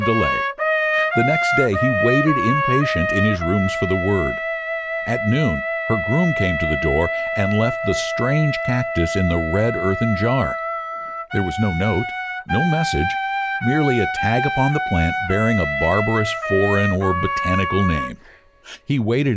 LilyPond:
\new Staff \with { instrumentName = "trumpet" } { \time 4/4 \tempo 4 = 106 cis''4 dis''4 f''4 dis''4 | cis''4 dis''4 e''2~ | e''1~ | e''1~ |
e''1 | fis''2 g''2 | fis''4 g''4 fis''4 e''4~ | e''4 dis''4 cis''2 | }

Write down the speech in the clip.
delay. The next day he waited impatient in his rooms for the word. At noon, her groom came to the door and left the strange cactus in the red earthen jar. There was no note, no message, merely a tag upon the plant bearing a barbarous foreign or botanical name. He waited